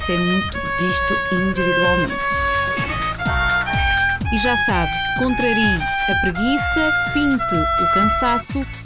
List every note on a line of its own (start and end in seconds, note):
0.00 0.52 D#5
0.53 1.55 C#5
1.55 2.08 C5
2.08 2.87 C#5
2.88 3.14 D#5
3.18 3.65 F5
3.65 4.18 G5
4.24 4.73 G#5
4.73 5.26 G5
5.28 5.79 G#5
5.79 6.32 G5
6.34 7.38 F5
7.38 8.42 E5